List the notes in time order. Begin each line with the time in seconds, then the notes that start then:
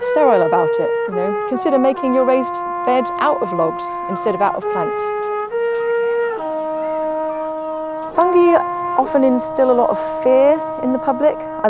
0.00 B4
0.21 A#4
1.11 G#4
1.53 F#4
1.95 F4
4.61 G#4
5.50 A#4
6.36 D#4
8.14 F4
9.04 D#4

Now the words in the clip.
sterile about it. You know, consider making your raised bed out of logs instead of out of planks. Fungi often instill a lot of fear in the public. A